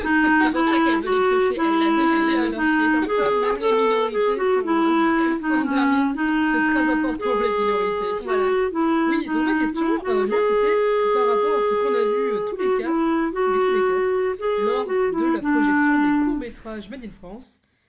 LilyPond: \new Staff \with { instrumentName = "clarinet" } { \time 4/4 \tempo 4 = 117 dis'4 e'4 fis'4 e'4~ | e'4 dis'4 gis'4 a'4 | gis'8 fis'8 e'4. dis'8 cis'4 | dis'2 gis'2 |
fis'4 e'4 dis'4 e'8 fis'8 | gis'1~ | gis'8 fis'8 e'4 fis'2 | gis'4 fis'8 e'8 d'2 | }